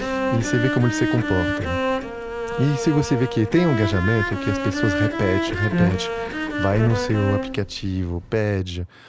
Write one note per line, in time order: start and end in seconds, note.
0.00 0.40 C4
0.43 0.81 D4
0.81 1.21 D#4
1.21 1.61 D4
1.64 2.01 C4
2.01 3.51 A#3
3.53 3.93 E4
3.93 4.33 F4
4.33 4.73 C#4
4.73 5.11 D4
5.11 5.51 E4
5.54 5.71 F4
5.71 5.91 F3
5.91 6.30 A#3
6.31 6.51 D#4
6.51 6.71 D4
6.76 6.90 A3
6.90 7.10 B3
7.12 7.52 C4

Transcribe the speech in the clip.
e você vê como eles se comportam. E se você vê que tem engajamento, que as pessoas repetem, repetem, vai no seu aplicativo, pede,